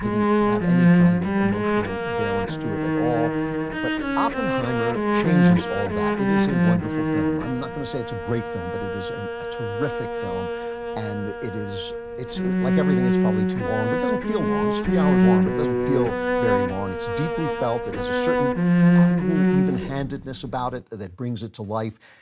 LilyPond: \new Staff \with { instrumentName = "cello" } { \time 4/4 \tempo 4 = 97 gis4 f4 g8 gis8 ais4 | dis2 dis'8 cis'8 c'8 ais8 | gis8 f8 ais8 gis8 g8 f8 dis4 | ais1~ |
ais1 | fis2 b4 gis4 | fis4 b,4 b4 ais4~ | ais4 b4 f4 fis4 | }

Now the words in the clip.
didn't have any kind of emotional valence to it at all. But Oppenheimer changes all that. It is a wonderful film. I'm not going to say it's a great film, but it is an, a terrific film, and it is. It's uh, like everything, it's probably too long, but it doesn't feel long. It's three hours long, but it doesn't feel very long. It's deeply felt. It has a certain cool even handedness about it that brings it to life.